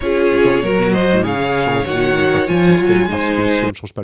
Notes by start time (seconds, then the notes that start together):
0.00 C#4 F4 G#4 C#5
0.63 F#3 F#4 A#4
0.91 C5 D#5
1.22 C#3 G#4 C#5 F5
1.85 D#3 F#4 F#5
2.47 F3 F4 G#5
2.79 F#3
3.06 G#3 D#4 C5